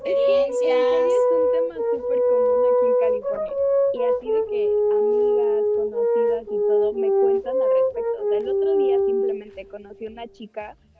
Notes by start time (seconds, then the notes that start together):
0.00 C#5
0.48 B4
1.75 A#4
1.99 B4
3.22 C#5
3.34 D#5
3.48 C#5
3.95 B4
4.25 A4
4.46 G#4
5.93 A#4
6.46 G#4
6.93 G4
7.44 C5
7.94 A#4
8.18 G#4
8.43 G4